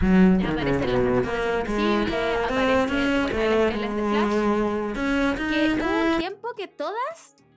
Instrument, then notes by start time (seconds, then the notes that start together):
cello
0.01 F#3
0.44 D#3
0.61 C#3
0.83 B2
1.24 A#3
1.66 G#3
2.08 A#3
2.49 C4
2.88 C#4
3.32 A3
3.73 G#3
4.95 C#4
5.37 D#4
5.80 E4